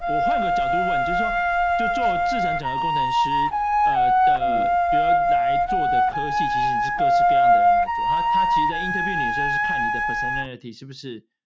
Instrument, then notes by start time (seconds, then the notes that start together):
flute
0.00 F5
2.62 A#5
3.50 G#5
3.94 F#5
4.38 F5
5.66 F#5
6.11 G#5
6.98 F5
7.85 A#5
8.70 G#5